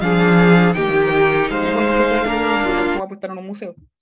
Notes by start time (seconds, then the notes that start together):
0.00 F3 D4 G#4 F5
0.73 D#3 D#4 G4 G5
1.49 G#3 C5 F5
2.25 A#3 D4 A#4
2.64 F4